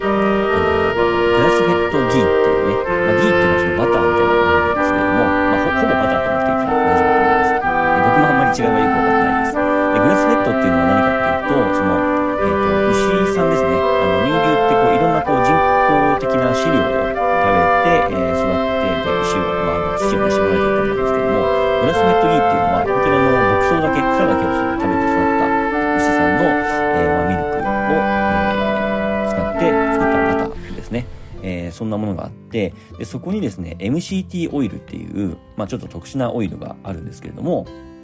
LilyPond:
<<
  \new Staff \with { instrumentName = "flute" } { \time 4/4 \tempo 4 = 63 dis''4 d''4 c''2 | d''2 e''4 fis''4 | g''4 fis''4 d''4 e''4 | d''2 e''4 f''4 |
g''4 e''4 f''4 e''4 | d''2 e''4 f''4 | g''2 a''4 fis''4~ | fis''4 g''4 e''2 | }
  \new Staff \with { instrumentName = "oboe" } { \time 4/4 ais'2. a'4 | ais'4 g'2 a'4 | g'4 a'4 g'2~ | g'4 b'4 c''2 |
d''4 c''4 d''4 c''4~ | c''4 b'4 c''2 | d''4 c''8 ais'8 a'2~ | a'4 b'2 a'8 g'8 | }
  \new Staff \with { instrumentName = "clarinet" } { \time 4/4 g'4 f'4 g'4 f'4~ | f'4 d'4 c'2 | b4 c'4 d'4 c'4 | d'4 g'2 a'4 |
g'1 | a'4 g'2 a'4 | g'4 e'2 d'4~ | d'2. cis'4 | }
  \new Staff \with { instrumentName = "bassoon" } { \time 4/4 g8 a8 ais4 dis4 f4 | ais4 b4 c'4 dis4 | e4 a4 b4 c'4 | b4 g4 c'8 b8 a4 |
b4 c'4 b4 c'4 | f4 g4 c'8 b8 a4 | b4 c'4 cis'4 d'4 | d4 g2 a4 | }
>>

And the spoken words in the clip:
あの、グラスフェットギーっていうね、まあ、ギーっていうのはそのバターみたいなものなんですけれども、まあ、ほ、ほぼバターと思っていただいて大丈夫だと思います。え、僕もあんまり違いはよくわかってないです。で、グラスフェットっていうのは何かっていうと、その、えっ、ー、と、牛さんですね。あの、乳牛ってこう、いろんなこう、人工的な飼料を食べて、えー、育って、で、牛を、まあ、あの、乳をね、絞られてると思うんですけれども、グラスフェットギーっていうのは、本当にあの、牧草だけ、草だけを食べて育った牛さんの、えー、まあ、ミルクを、えー、使って作ったバターですね。えー、そんなものがあって、で、そこにですね、MCT オイルっていう、まあちょっと特殊なオイルがあるんですけれども、